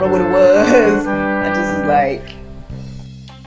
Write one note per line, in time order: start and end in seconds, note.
0.00 0.53 F#3
0.00 2.05 D4
0.00 0.53 A4
0.00 1.02 C5
0.53 1.04 D3
0.53 1.04 F#4
1.02 2.06 G3
1.02 2.06 G4
1.02 2.04 B4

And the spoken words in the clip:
know what it was. I just was like,